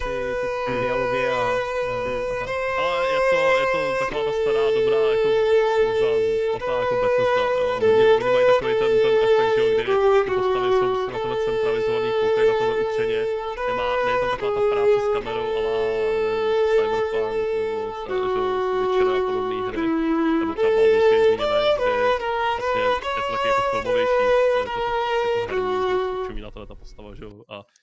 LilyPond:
\new Staff \with { instrumentName = "violin" } { \time 4/4 \tempo 4 = 73 b'2. c''4~ | c''4 a'2. | b'4. a'8 b'8 a'4. | g'8 fis'4 a'2~ a'8~ |
a'8 b'4 gis'4 a'4.~ | a'2 fis'2 | e'4 a'4 d''8 b'8 ais'8 b'8 | cis''4 b'4 ais'4 fis'4 | }